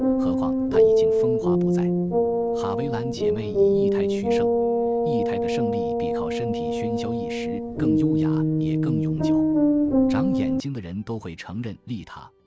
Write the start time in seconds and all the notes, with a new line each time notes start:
0.00 C4
0.72 A3
1.42 F3
2.10 A#3
3.19 G#3
3.53 G3
4.23 A#3
7.77 D#3
9.20 D#4
9.54 D4
9.90 C4